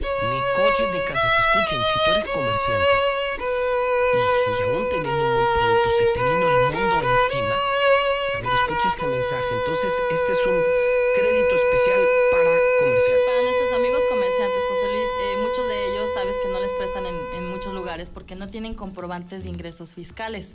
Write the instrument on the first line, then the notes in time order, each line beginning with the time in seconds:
violin
0.03 C#5
1.14 E5
1.67 D#5
2.26 C#5
3.39 B4
5.04 A#4
6.16 B4
6.74 A#4
7.01 B4
7.29 C#5
8.44 B4
8.68 A#4
8.98 B4